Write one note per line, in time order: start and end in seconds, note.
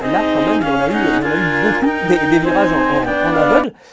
0.00 0.61 C4
0.00 0.62 D#4
0.00 1.21 G#4
0.00 0.60 D#5
0.60 1.21 C#4
0.60 0.91 C#4
0.60 0.90 F5
0.91 1.22 D#4
0.91 1.22 F#5
1.21 1.82 D4
1.21 1.83 F4
1.21 2.44 A#4
1.21 1.83 G#5
1.82 2.42 D#4
1.82 3.05 D#4
1.82 2.45 G5
2.42 3.02 C4
2.42 3.04 C5
2.42 3.04 G#5
3.04 3.64 B3
3.04 3.64 D4
3.04 3.64 D5
3.04 3.32 G5
3.32 3.62 F5